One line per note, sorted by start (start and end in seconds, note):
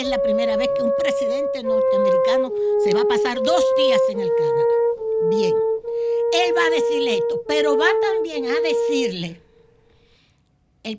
0.00 1.63 C#5
1.63 2.46 C5
2.47 3.30 G#4
3.33 4.13 C5
4.13 4.97 A#4
4.97 5.80 A4
5.83 7.45 A#4
7.45 8.29 A4
8.32 9.16 A#4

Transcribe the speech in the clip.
es la primera vez que un presidente norteamericano se va a pasar dos días en el Canadá. Bien, él va a decirle esto, pero va también a decirle, el